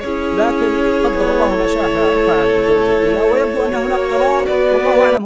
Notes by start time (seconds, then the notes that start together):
0.00 C#4 E4 G#4 C#5
1.14 B3
1.49 A3 A4
3.69 A#3 F#4 C#5
4.46 B3 B4 D5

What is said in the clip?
لكن قدر الله ما شاء فع- فعل بالدرجة الأولى ويبدو أن هناك قرار والله أعلم